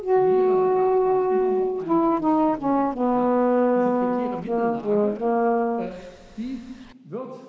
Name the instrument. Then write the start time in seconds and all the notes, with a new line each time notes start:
saxophone
0.00 F#4
1.83 E4
2.19 D#4
2.57 C#4
2.93 B3
4.43 A#3
4.80 G#3
5.16 A#3